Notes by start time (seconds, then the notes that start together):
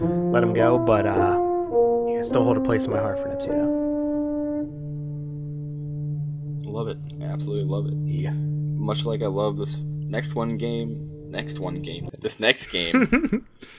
0.00 F3
0.58 E4
1.16 F4
1.71 A#3
2.29 C4
2.90 C#4
3.48 D4
4.62 D3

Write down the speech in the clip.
let him go. But uh, yeah, I still hold a place in my heart for Neptuno. Love it, absolutely love it. Yeah. Much like I love this next one game, next one game, this next game.